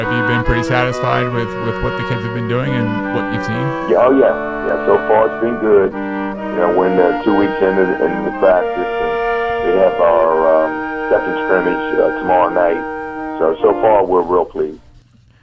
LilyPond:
<<
  \new Staff \with { instrumentName = "flute" } { \time 4/4 \tempo 4 = 137 b'4. cis''8 dis''4 cis''4~ | cis''2 b'2 | cis''4 d''2.~ | d''4. ais'4 dis''4 f''8~ |
f''8 g''2. f''8~ | f''2. g''16 gis''16 g''8~ | g''1~ | g''2. f''4 | }
  \new Staff \with { instrumentName = "oboe" } { \time 4/4 fis'4 gis'8 ais'8 b'4 ais'4~ | ais'2 b'4 g'4~ | g'4 fis'2.~ | fis'4. g'4 ais'4.~ |
ais'2. c''8 d''8~ | d''2.~ d''8 ais'8~ | ais'1~ | ais'1 | }
  \new Staff \with { instrumentName = "clarinet" } { \time 4/4 dis'4 e'4 fis'2~ | fis'2 d'2 | e'4 a2.~ | a4. d'4 dis'4 d'8~ |
d'8 dis'2. ais'8~ | ais'2. f'8 dis'8~ | dis'1~ | dis'2. f'4 | }
  \new Staff \with { instrumentName = "bassoon" } { \time 4/4 b4 e4 b,4 fis4~ | fis2 g4. fis8 | e4 d2.~ | d4. g2 ais8~ |
ais8 dis2 g8 gis8 ais8~ | ais2.~ ais8 dis'8~ | dis'8 dis2.~ dis8~ | dis2 dis'4 d'4 | }
>>